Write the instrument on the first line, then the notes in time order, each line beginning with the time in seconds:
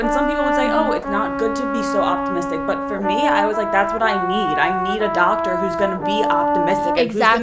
trombone
0.01 D4
1.01 C#4
3.02 D4
3.51 E4
4.02 F#4
5.00 E4
6.00 D4